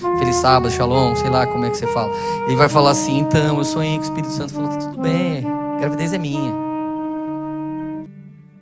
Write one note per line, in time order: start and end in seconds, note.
0.01 0.44 F4
0.44 0.89 F#4
0.89 1.79 G#4
1.82 2.67 A#4
2.67 4.46 D#4
4.50 4.93 D4
4.93 5.38 C4
5.38 6.27 D4
6.27 8.06 D#4